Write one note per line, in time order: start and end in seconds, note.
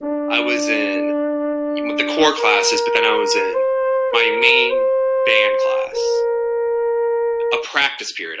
0.01 2.36 D4
2.36 3.53 A#4
3.53 4.11 C5
4.11 4.69 A#4
4.69 5.87 C5
5.92 7.65 A#4